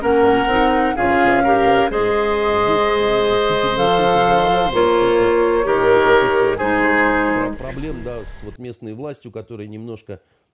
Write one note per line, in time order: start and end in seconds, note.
0.00 0.46 A#3
0.00 0.47 C#4
0.00 0.95 A#4
0.00 0.96 F#5
0.46 0.93 C4
0.46 0.95 D#4
0.96 1.90 C#4
0.96 1.43 F4
0.96 1.42 G#4
0.96 1.90 F5
1.43 1.89 G4
1.43 1.90 A#4
1.89 3.76 G#3
1.89 3.75 G#4
1.89 5.66 C5
1.89 3.77 D#5
3.75 4.70 F3
3.75 4.69 A4
3.75 4.71 F5
4.73 5.65 A#3
4.73 5.63 F4
4.73 6.58 C#5
5.63 6.59 D#3
5.63 6.57 G4
5.63 6.57 A#4
6.57 7.56 G#3
6.57 7.54 D#4
6.57 7.51 G#4
6.57 7.52 C5